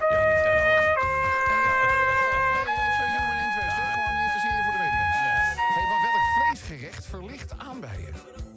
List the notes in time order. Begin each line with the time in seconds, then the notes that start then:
0.00 D#5
0.95 C5
2.66 G#5
5.56 A#5